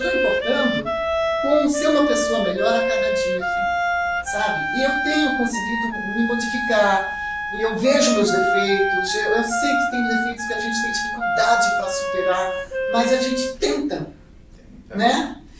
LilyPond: \new Staff \with { instrumentName = "clarinet" } { \time 4/4 \tempo 4 = 142 c''4 d''4 e''2 | d''2 c''2 | f''2 g''2~ | g''4 ais''4 gis''2~ |
gis''2~ gis''8 dis''4 f''8~ | f''8 g''4 gis''4 f''4 fis''8~ | fis''8 gis''2 f''4. | cis''2 c''2 | }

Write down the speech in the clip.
estou importando com ser uma pessoa melhor a cada dia, Sim. sabe? E eu tenho conseguido me modificar, e eu vejo meus defeitos, eu, eu sei que tem defeitos que a gente tem dificuldade para superar, mas a gente tenta, né?